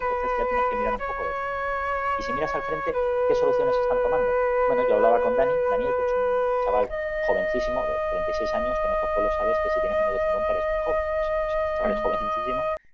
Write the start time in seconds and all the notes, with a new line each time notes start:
0.00 B4
0.98 C#5
2.92 B4
6.89 D#5